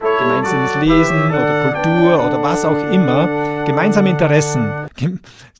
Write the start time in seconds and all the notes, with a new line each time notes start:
0.00 A3 E4 A4 C#5
0.20 G3
0.42 F#3 F#4 D5
0.86 E3 G4 B4 E5
1.07 C#5
1.29 D3 A4 D5 F#5
1.72 B3 D4 G5
1.93 C#4
2.18 D4 A4 F#5
2.62 D3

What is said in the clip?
gemeinsames Lesen oder Kultur oder was auch immer, gemeinsame Interessen,